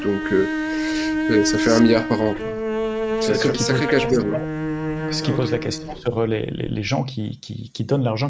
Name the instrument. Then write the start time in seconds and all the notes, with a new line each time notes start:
cello
0.00 D#4
2.38 A3
3.54 A#3
4.12 D#3